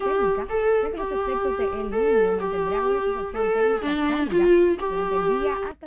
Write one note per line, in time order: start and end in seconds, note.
0.00 0.48 G4
0.49 0.97 A4
0.97 1.92 G4
1.92 2.39 A4
2.39 3.34 G4
3.34 3.81 A4
3.81 4.29 D4
4.31 4.78 F4
4.79 5.72 G4